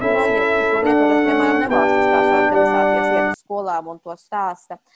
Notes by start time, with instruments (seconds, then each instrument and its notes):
0.00 tuba C#4, trombone E4, horn A4, trumpet E5
0.82 tuba D4, trombone D4, trumpet F#5
1.22 trombone C#4
1.68 tuba B3, trombone D4, horn G4, trumpet G5
2.50 tuba G3, horn D5, trumpet F#5